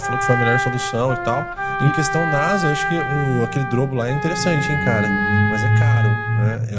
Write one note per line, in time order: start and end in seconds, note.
0.00 1.01 G4
1.06 1.55 F4
1.55 4.06 G4
4.06 6.58 G#4